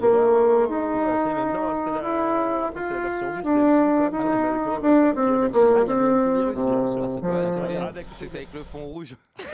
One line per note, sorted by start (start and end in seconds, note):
0.00 0.68 A#3
0.68 2.02 D#4
2.02 2.71 E4
2.75 3.44 F4
3.44 4.11 D4
4.11 4.80 D#4
4.81 5.14 D4
5.14 5.49 C4
5.53 5.86 A#3
5.86 6.53 C4
6.53 7.21 C3
7.21 7.90 F3